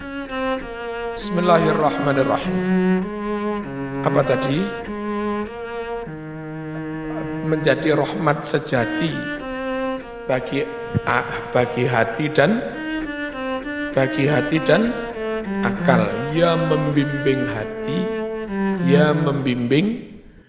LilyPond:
\new Staff \with { instrumentName = "cello" } { \time 4/4 \tempo 4 = 99 cis'8 c'8 ais4 gis4 cis'4 | fis4 gis4 cis4 c'8 ais8 | gis4 ais4 dis2~ | dis2~ dis8 dis'8 d'8 c'8~ |
c'8 ais2.~ ais8~ | ais4 dis'8 d'8 c'8 d'8 dis'8 d'8 | c'8 ais8 a8 g8 f8 ais8 c'4 | d'4 a4. g8 f8 e8 | }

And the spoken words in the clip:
Bismillahirrahmanirrahim. Apa tadi? Menjadi rahmat sejati bagi bagi hati dan bagi hati dan akal. Ya membimbing hati, ya membimbing